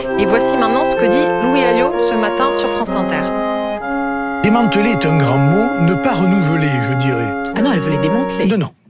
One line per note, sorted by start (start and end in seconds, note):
0.00 0.94 C3
0.00 0.96 G4
0.00 1.89 C5
0.07 0.97 E4
0.96 1.90 F3
0.96 2.82 F4
0.96 1.90 A4
1.89 2.37 A#3
1.89 2.85 A#4
1.89 2.83 C#5
2.37 2.84 G#3
2.82 3.31 F#3
2.82 3.76 C4
2.82 7.53 G#4
2.82 3.79 D#5
3.31 3.78 G#3
3.79 7.52 C#3
3.79 8.47 C#4
3.79 7.55 F5
7.52 8.46 F#3
7.52 8.47 A#4
7.52 8.47 C#5